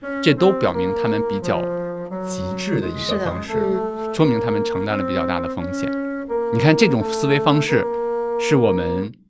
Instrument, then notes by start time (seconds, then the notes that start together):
bassoon
0.02 C#4
0.37 C4
0.73 A#3
1.41 F3
2.09 F#3
2.81 G#3
3.47 A3
4.21 A#3
4.88 C4
5.57 C#4
6.28 A#3
6.98 A3
7.66 A#3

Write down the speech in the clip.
这都表明他们比较极致的一个方式，说明他们承担了比较大的风险。你看这种思维方式是我们